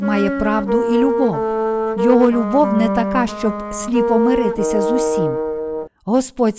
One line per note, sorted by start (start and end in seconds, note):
0.01 0.66 C#4
0.66 1.31 A#3
1.31 1.96 A3
1.96 2.29 A#3
2.31 2.61 G#3
2.61 3.25 G3
3.25 3.91 G#3
3.92 4.55 A#3
4.55 5.86 D#3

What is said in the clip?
має правду і любов. Його любов не така, щоб сліпо миритися з усім. Господь